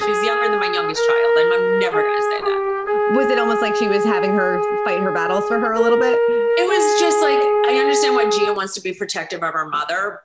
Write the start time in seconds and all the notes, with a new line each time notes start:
0.00 G#4
0.95 A#4
1.91 G#4
2.42 G4
2.86 G#4
5.75 A#4
6.67 G#4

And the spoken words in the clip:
She's younger than my youngest child. I'm, I'm never going to say that. Was it almost like she was having her fight her battles for her a little bit? It was just like, I understand why Gia wants to be protective of her mother,